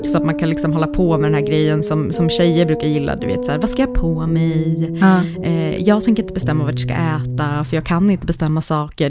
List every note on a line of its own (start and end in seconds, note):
0.00 1.04 D4
1.04 2.11 G#3
2.13 3.19 A#3
3.19 4.26 B3
4.27 5.33 E3
5.33 6.40 F#3
6.40 7.48 B2